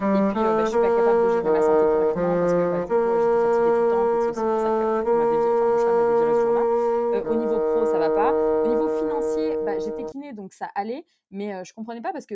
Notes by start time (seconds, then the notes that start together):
0.00 G3
0.34 A3
0.71 A#3
1.42 D#3
2.14 F3
2.88 A#3
4.35 A3
5.03 A#3
7.23 D#3